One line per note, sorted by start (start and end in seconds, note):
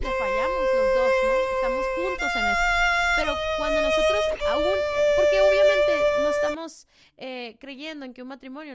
0.03 2.18 C5
2.18 3.23 F5
3.23 4.32 D#5
4.39 6.55 D5